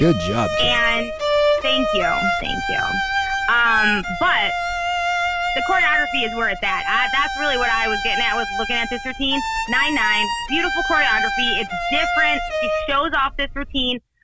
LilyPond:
\new Staff \with { instrumentName = "violin" } { \time 4/4 \tempo 4 = 149 dis''2. d''4 | dis''4 f''4 g''2~ | g''4 gis''4 f''2~ | f''1~ |
f''8 g''2.~ g''8~ | g''2. a''4 | ais''2 g''2~ | g''4 f''2 dis''4 | }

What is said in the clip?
Good job. Kim. And Thank you. Thank you. Um, but the choreography is where it's at. I, that's really what I was getting at with looking at this routine. 9 9, beautiful choreography. It's different. She shows off this routine.